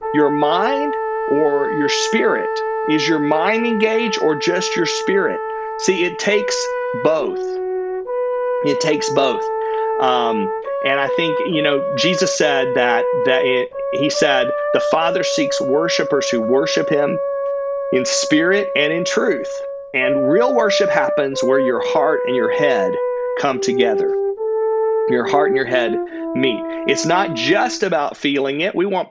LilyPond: \new Staff \with { instrumentName = "horn" } { \time 4/4 \tempo 4 = 69 a'1~ | a'2.~ a'16 b'8.~ | b'16 fis'4 b'4 a'4.~ a'16~ | a'16 cis''8 b'8 cis''4 b'4. cis''16~ |
cis''16 d''4 cis''2~ cis''8.~ | cis''2. d''4~ | d''8 c''8 b'2 g'4 | a'4 g'8 f'8 e'2 | }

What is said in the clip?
your mind or your spirit? Is your mind engaged or just your spirit? See, it takes both. It takes both. Um, and I think, you know, Jesus said that, that it, he said, the Father seeks worshipers who worship him in spirit and in truth. And real worship happens where your heart and your head come together. Your heart and your head meet. It's not just about feeling it. We want